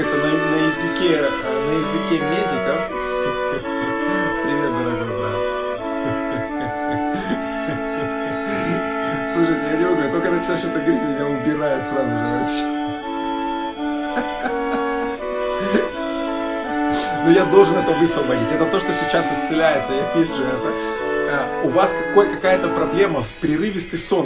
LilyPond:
<<
  \new Staff \with { instrumentName = "flute" } { \time 4/4 \tempo 4 = 83 d''4 e''2 fis''8 e''8 | d''4 cis''4 b'4 d''4 | e''4 fis''4 e''2~ | e''1 |
fis''2 a''4 fis''4~ | fis''4 d''4 e''4 fis''4 | g''4 e''4 fis''4 e''8 d''8 | cis''4 b'2 a'4 | }
  \new Staff \with { instrumentName = "oboe" } { \time 4/4 a'4. b'8 cis''2 | b'4 a'4. gis'16 ais'16 b'4 | a'1~ | a'1~ |
a'2.~ a'8 b'8 | cis''4 b'4. a'4. | b'4. a'4. b'4~ | b'8 a'4. gis'4 e'4 | }
  \new Staff \with { instrumentName = "clarinet" } { \time 4/4 fis'4 e'4 a'4 ais'4 | fis'4 e'2 fis'4 | e'4 d'4 cis'2~ | cis'1 |
d'2 e'4 d'4 | cis'4 fis'4 e'4 d'4~ | d'4 e'4 d'8 cis'8 b4 | cis'8 e'8 fis'8 b8 e'8 d'8 cis'4 | }
  \new Staff \with { instrumentName = "bassoon" } { \time 4/4 d'4 cis'4 a8 g8 fis4 | b4 cis'8 d'8 e'4 b4 | cis'4 d'4 a2~ | a1 |
d'2 cis'4 d'4 | ais4 b4 cis'4 d'4 | b4 cis'4 d'4 gis4 | a4 d4 e4 a,4 | }
>>